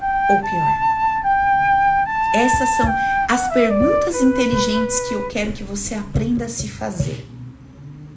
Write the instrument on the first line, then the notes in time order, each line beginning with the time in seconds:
flute
0.00 G5
0.41 A5
1.23 G5
2.05 A5
2.87 G5
3.29 F#5
3.50 E5
3.69 D5
4.12 B4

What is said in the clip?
ou pior? Essas são as perguntas inteligentes que eu quero que você aprenda a se fazer.